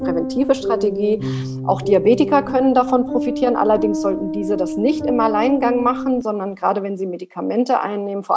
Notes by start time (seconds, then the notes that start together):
0.00 C4
0.61 G3
1.19 C3
1.83 G3
2.46 C4
3.08 D4
3.74 D#4
4.99 D4
5.59 C4